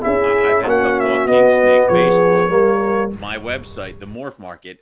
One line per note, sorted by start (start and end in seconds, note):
0.00 0.66 C#4
0.00 0.62 E4
0.00 0.64 G#4
0.00 0.65 E5
0.65 1.26 A#3
0.65 1.28 C#4
0.65 1.88 F#4
0.65 0.99 F#5
0.99 1.27 E5
1.26 1.88 B3
1.26 2.48 B3
1.26 1.88 D#5
1.88 2.49 F3
1.88 2.52 G#4
1.88 3.11 C#5
2.48 3.11 G3
2.48 3.10 A#3
2.48 3.15 A#4